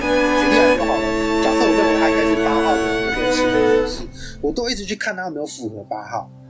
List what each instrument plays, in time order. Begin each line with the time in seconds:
0.00 cello B3, viola D4, violin B4 G#5
0.77 cello A3, viola E4, violin C#5 A5
2.36 violin F#5
3.12 cello B3, viola D#4, violin B4
3.51 violin A4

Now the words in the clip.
举例来说好了，假设我认为他应该是八号的那个行为模式，我都一直去看他有没有符合八号，